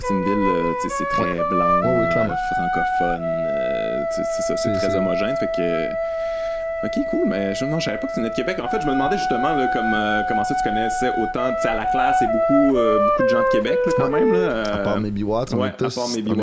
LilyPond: \new Staff \with { instrumentName = "flute" } { \time 4/4 \tempo 4 = 132 b'2 cis''4 d''4 | e''4 fis''2 e''4~ | e''1~ | e''1~ |
e''2. fis''4~ | fis''1~ | fis''4 e''4 fis''4 e''4 | d''4 c''4 b'4 a'4 | }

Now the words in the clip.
C'est une ville, euh, c'est très blanc, oui, francophone, c'est ça, c'est C'est- très homogène. Fait que. Ok, cool, mais je, non, je savais pas que tu venais de Québec. En fait, je me demandais justement là, comme, euh, comment ça tu connaissais autant. Tu sais, à la classe, c'est beaucoup, euh, beaucoup de gens de Québec, là, quand Ouais. même. Là, À euh, part Maybe Watts, on ouais, est tous, à part Maybe on est